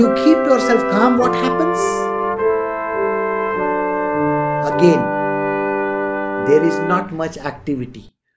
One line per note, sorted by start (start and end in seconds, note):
0.00 1.18 C4
0.00 1.19 G4
0.00 0.58 C5
0.00 1.18 E5
0.58 1.17 B4
1.18 1.75 F3
1.18 2.38 F4
1.18 4.73 A4
1.18 2.36 D5
1.75 2.34 G3
2.37 2.93 A3
2.37 3.55 E4
2.37 4.69 C5
2.93 3.52 G3
3.54 4.13 F#3
3.54 7.08 D4
4.13 4.71 D3
4.69 7.06 G3
4.69 7.09 G4
4.69 7.04 B4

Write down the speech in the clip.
you keep yourself calm, what happens? Again, there is not much activity.